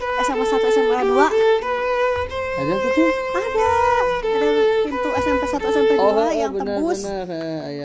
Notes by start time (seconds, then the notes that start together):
0.00 B4
0.33 A4
1.00 G4
1.30 A4
1.61 B4
2.29 C5
3.58 B4
4.22 A4
4.90 B4
5.59 A4